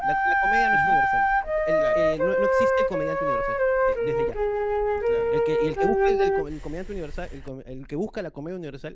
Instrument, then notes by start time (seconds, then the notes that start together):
flute
0.00 G5
1.43 D#5
2.18 C5
2.90 C#5
3.58 C5
3.95 A#4
4.34 G#4
5.01 A#4
5.75 G4